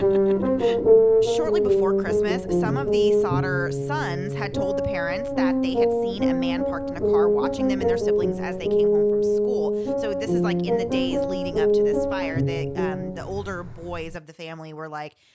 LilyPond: \new Staff \with { instrumentName = "tuba" } { \time 4/4 \tempo 4 = 146 g4 c'8 ais8 a4 ais8 gis8 | g4 gis8 fis8 f8 cis8 gis4 | cis2. cis'4~ | cis'4 c'4 ais4 c'4 |
cis'4 gis4 cis'8 c'8 ais8 gis8 | fis4 gis2. | cis'4 f4 ais8 c'8 cis'4 | gis4 cis'4 cis4 fis4 | }